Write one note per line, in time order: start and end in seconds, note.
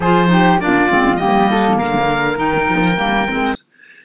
0.00 0.58 F3
0.00 0.27 F4
0.00 0.29 G#4
0.00 0.60 C5
0.27 0.57 D#4
0.27 0.62 G4
0.58 0.88 A#3
0.58 0.89 D4
0.58 1.19 F4
0.58 1.16 D5
0.89 1.19 G#3
0.89 1.18 C4
1.16 1.79 G3
1.16 2.35 A#3
1.16 1.49 G4
1.16 1.75 D#5
1.50 1.77 A4
1.77 2.38 D3
1.77 3.55 A#4
1.77 2.38 F5
2.35 2.67 D#3
2.35 2.94 D#4
2.35 3.55 G5
2.68 2.98 F3
2.96 3.27 G3
2.96 3.26 A#3
3.28 3.55 G#3
3.28 3.55 C4